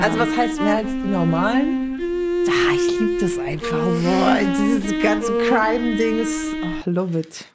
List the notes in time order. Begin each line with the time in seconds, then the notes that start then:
0.00 D#4
0.57 D4
0.82 C4
1.98 F4
3.61 A#3
4.03 C4
4.38 C#4
4.83 D#4
5.21 A#3
5.61 D#4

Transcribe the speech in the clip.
Also was heißt mehr als die normalen? Ah, ich liebe das einfach so. Dieses ganze Crime-Ding ist, oh, love it.